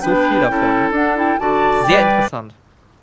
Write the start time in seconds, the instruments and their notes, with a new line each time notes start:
0.00 bassoon B3, clarinet D4, oboe B4, flute G5
0.48 bassoon C#4, clarinet E4, oboe A4
0.91 bassoon D4, clarinet D4, flute F#5
1.16 clarinet E4, flute G5
1.39 bassoon D3, clarinet F#4, oboe D5, flute A5
1.83 bassoon G3, clarinet B4, flute G5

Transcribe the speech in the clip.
so viel davon. Sehr interessant.